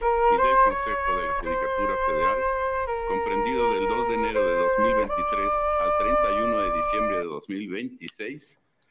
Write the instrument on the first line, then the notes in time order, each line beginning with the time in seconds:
flute
0.01 A#4
0.37 C5
0.69 C#5
1.45 C5
2.87 A#4
4.33 C5
5.07 D5